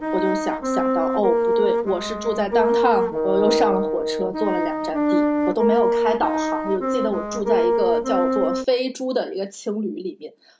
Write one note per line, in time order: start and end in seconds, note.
0.00 0.61 D#4
0.61 1.21 C4
1.21 1.83 A#3
1.84 2.46 G#3
2.50 3.11 A#3
3.11 4.32 D#3
4.32 4.93 D#4
4.93 5.54 D4
5.57 6.19 A#3
6.20 6.79 D#4
6.79 7.10 C4
7.10 7.41 G#3
7.44 8.03 A#3
8.03 8.64 C4